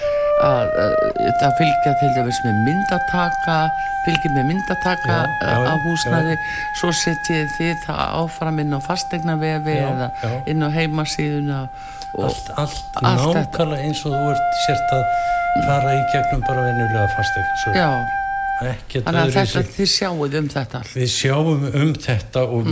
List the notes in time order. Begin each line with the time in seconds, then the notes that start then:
0.00 D5
0.55 D#5
1.13 F5
2.27 G5
4.53 G#5
7.90 G5
14.10 F5
16.40 G5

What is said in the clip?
að, að það fylgja til dæmis með myndataka fylgir með myndataka Já, já, já, af húsnæði svo setjið þið það áfram inn á fastegnavefi Já, eða já. inn á heimasíðuna allt, allt, allt nákvæmlega eins og þú ert sért að fara í gegnum bara venjulega fastegna Já, þannig að þetta þið sjáum um þetta Við sjáum um þetta og mm.